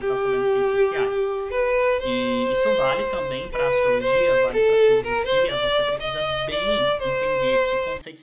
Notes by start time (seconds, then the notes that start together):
0.01 G4
1.50 B4
2.00 C5
3.52 B4
4.00 C5
4.53 A4
5.03 A#4
5.25 C5
5.47 D5
6.00 D#5
6.51 D5
6.99 C5